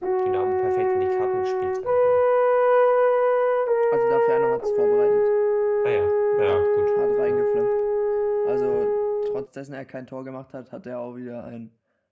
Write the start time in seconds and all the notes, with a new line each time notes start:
0.02 F#4
1.84 B4
3.67 A#4
4.62 G#4